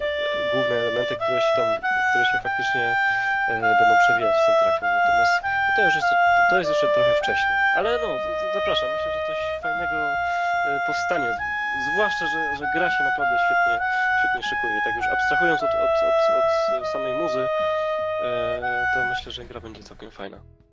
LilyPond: \new Staff \with { instrumentName = "clarinet" } { \time 4/4 \tempo 4 = 100 d''2 e''4 fis''4 | g''2 f''4 e''4 | f''4 g''4 f''4 d''4 | g''4 dis''2. |
f''2. gis''4~ | gis''4 fis''4 f''4 fis''4 | gis''4 fis''4 e''2 | dis''2. fis''4 | }